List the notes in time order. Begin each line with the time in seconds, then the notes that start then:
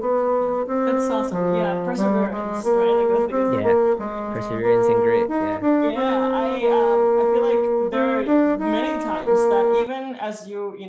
0.00 B3
0.66 C4
1.31 F3
1.96 G3
2.31 G#3
2.63 A#3
3.30 C4
3.63 A#3
3.98 G#3
4.62 A#3
5.27 D#4
5.60 D4
5.94 C4
6.60 A#3
7.91 C4
8.25 D4
8.58 D#4
9.25 A#3